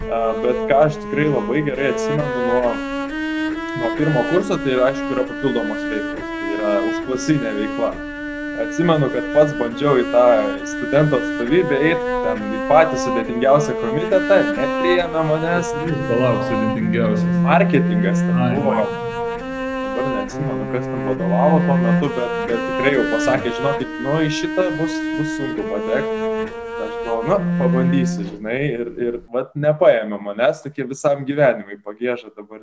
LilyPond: \new Staff \with { instrumentName = "cello" } { \time 4/4 \tempo 4 = 68 a4 gis4 a8 b8 cis'8 dis'8 | e'8 d'8 cis'4 d'4 e'4 | cis'4 d'2 cis'4 | d'4 b4 c'4 a4 |
d'8 c'8 ais4 c'4 f4~ | f4 ais4 c'4 c4 | f4 ais8 c'8 d'8 ais8 dis'4~ | dis'4 a4 ais4 f4 | }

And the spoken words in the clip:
bet ką aš tikrai labai gerai atsimenu nuo, nuo pirmo kurso, tai yra, aišku, yra papildomos veiklos, tai yra užklasinė veikla. Atsimenu, kad pats bandžiau į tą studento atstovybę eiti, ten į patį sudėtingiausią komitetą, nepriėmė manęs. Palauk, sudėtingiausias. Marketingas ten Ai, buvo. Man dabar neatsimenu, kas ten vadovavo tuo metu, bet, bet tikrai jau pasakė, žinokit, nu į šitą bus, bus sunku patekti. Aš gal, nu, pabandysiu, žinai, ir, ir vat, nepaėmė manęs, tokie visam gyvenimui pagėžą dabar